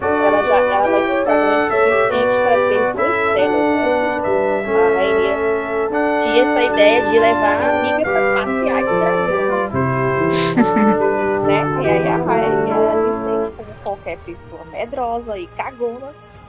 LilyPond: <<
  \new Staff \with { instrumentName = "trumpet" } { \time 4/4 \tempo 4 = 142 d''2 g''4 fis''4 | e''4 d''2 e''4 | fis''2 e''2~ | e''2 fis''2 |
a''2 g''4 f''4 | e''8 d''2~ d''8 c''4~ | c''4 a'4 b'4 a'4 | g'4 fis'4 e'2 | }
  \new Staff \with { instrumentName = "horn" } { \time 4/4 a'4 b'4. cis''8 d''4 | cis''4 b'2 a'4~ | a'4 b'2 a'4~ | a'1~ |
a'4 d''2 b'4 | c''2 b'4 g'4~ | g'4 a'4. g'4 fis'8~ | fis'8 e'4 d'4. cis'4 | }
  \new Staff \with { instrumentName = "trombone" } { \time 4/4 fis'2 g'4 a'4~ | a'8 g'8 fis'4 g'8 fis'8 e'4 | d'2. cis'4~ | cis'2 d'2~ |
d'4 f'4 d'4 g'4~ | g'4 a'4 g'8 f'8 e'4~ | e'4 d'2~ d'8. c'16 | b8 cis'16 b16 a2. | }
  \new Staff \with { instrumentName = "tuba" } { \time 4/4 d'4 b4 e'4 d'4 | a4 b2 cis'4 | d'4 b4 g4 a4~ | a2 d'2~ |
d'2 b4 g4 | c'4 f4 g4 c4 | e4 fis4 g4 d4 | e4 fis8 g8 a2 | }
>>